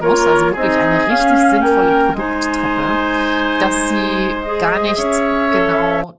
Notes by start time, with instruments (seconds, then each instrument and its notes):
0.00 bassoon A#3, clarinet F4, oboe A#4, flute C#5
0.52 bassoon C4, clarinet D#4, oboe G#4, flute D#5
1.06 clarinet C#4, bassoon C#4, flute F5
1.61 bassoon A#3, oboe A#4, flute G5
2.13 bassoon G#3, clarinet D#4, oboe C5, flute G#5
4.42 clarinet G#4, flute D#5
4.96 bassoon C#4, oboe C#5, flute E5
5.49 clarinet A4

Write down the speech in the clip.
muss, also wirklich eine richtig sinnvolle Produkttreppe, dass sie gar nicht genau